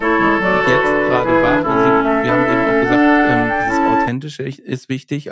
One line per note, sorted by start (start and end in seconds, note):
0.00 0.18 A3
0.00 0.40 E4
0.00 1.22 A4
0.00 0.42 C#5
0.21 0.39 G#3
0.39 0.59 F#3
0.39 1.22 F#4
0.39 0.61 D5
0.61 0.82 E3
0.61 0.81 C#5
0.81 1.22 D3
0.81 1.63 B4
1.23 1.64 E3
1.23 1.43 E4
1.23 1.62 G#4
1.43 1.64 D4
1.62 2.02 A2
1.62 2.25 C#4
1.62 2.03 E4
1.62 2.02 A4
2.02 2.23 A3
2.02 4.08 A4
2.02 2.83 E5
2.25 2.46 B3
2.25 2.45 D4
2.45 2.64 C#4
2.45 2.65 E4
2.64 2.85 A3
2.64 2.85 C#4
2.83 3.65 D4
2.83 3.66 D4
2.83 3.45 F#5
3.48 3.69 G5
3.65 4.07 C#4
3.65 4.05 E4
3.65 4.08 A5